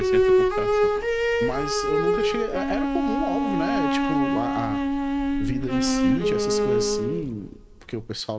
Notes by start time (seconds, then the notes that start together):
0.00 F#4
0.50 G#4
1.02 A#4
1.52 G#4
2.53 C#4
5.67 C4
6.19 G#3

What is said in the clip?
e ciência da computação. Mas eu nunca cheguei. Era comum, óbvio, né? Tipo, a, a vida em sítio, essas coisas assim. Porque o pessoal